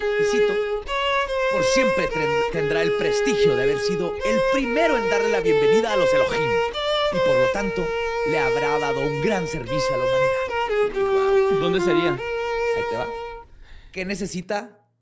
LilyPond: \new Staff \with { instrumentName = "violin" } { \time 4/4 \tempo 4 = 143 gis'2 cis''4 c''4~ | c''4 ais'4 gis'2~ | gis'2 c''4 ais'4~ | ais'4 a'4 c''4 ais'4 |
d''4 c''4 ais'2~ | ais'2. c''4~ | c''4 ais'8 gis'8 g'2 | f'4 ais'2. | }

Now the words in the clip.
y cito, por siempre tendrá el prestigio de haber sido el primero en darle la bienvenida a los Elohim y por lo tanto le habrá dado un gran servicio a la humanidad. Uy, wow. ¿Dónde sería? Ahí te va. ¿Qué necesita?